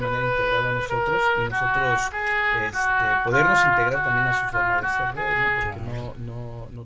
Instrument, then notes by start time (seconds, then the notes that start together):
oboe
0.00 B4
0.89 A#4
1.50 F#4
2.12 G#4
2.72 F#4
3.31 F4
3.92 F#4
4.52 F4
4.82 F#4
5.15 G#4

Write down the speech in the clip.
manera integrado a nosotros y nosotros este podernos integrar también a su forma de ser de él, ¿no? Porque Claro. no, no, no